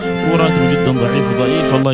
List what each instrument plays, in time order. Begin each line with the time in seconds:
0.00 cello F3, viola C4, violin A4 F5
0.92 cello G3, viola A#3, violin G4 D#5
1.40 cello A3, viola C4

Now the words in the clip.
وراتبه جدا ضعيف وضئيل فالله